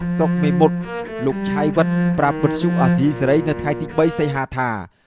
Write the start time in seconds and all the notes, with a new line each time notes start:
0.00 F3
0.84 A#3
1.07 A3
1.31 G3
1.75 F3
2.18 D#3
2.60 F3
3.02 A#2
3.91 A#3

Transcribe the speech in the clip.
ស្រុកមេមត់លោកឆៃវិត ប្រាប់វិទ្យុអាស៊ីសេរីនៅថ្ងៃទី3សីហាថា